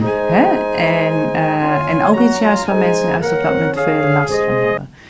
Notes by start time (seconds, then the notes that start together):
0.00 G#3 D#4 C5 G#5
1.60 C#4 F4 C#5
2.13 F#3 F#4 A#5
2.42 F4
2.66 G#3 D#4 C5 G#5
3.20 A#3 A#4 C#5 F#5
3.47 C4
3.73 C#4 G#4 F5
4.27 G#3 C5 D#5